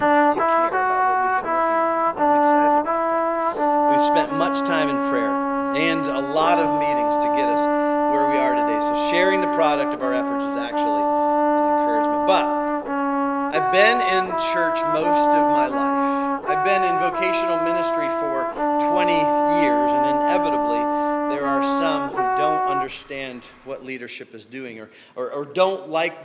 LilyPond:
\new Staff \with { instrumentName = "trombone" } { \time 4/4 \tempo 4 = 84 d'8 e'8 fis'4 e'4 d'4 | e'4 d'4 cis'2~ | cis'4 d'2.~ | d'2 cis'4 d'4~ |
d'2 cis'4 fis'4 | e'4 d'4 cis'4 fis'4 | e'2 d'2~ | d'2 cis'4 fis'4 | }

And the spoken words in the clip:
you care about what we've been working on. I'm excited about that. We've spent much time in prayer and a lot of meetings to get us where we are today. So sharing the product of our efforts is actually an encouragement. But I've been in church most of my life. I've been in vocational ministry for 20 years, and inevitably, there are some who don't understand what leadership is doing or, or, or don't like